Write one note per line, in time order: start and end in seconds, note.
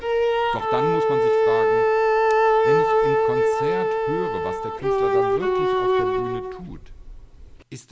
0.00 0.58 A#4
0.58 4.78 A4
4.82 5.39 G4
5.39 6.59 F#4